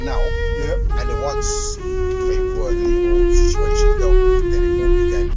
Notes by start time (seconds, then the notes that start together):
0.00 A#4
0.89 G#4
1.79 F#4
2.66 F4
3.53 G#4
3.97 F#4
4.40 F4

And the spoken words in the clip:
now, Yep. and then once paperwork, legal situations dealt with, then it will be going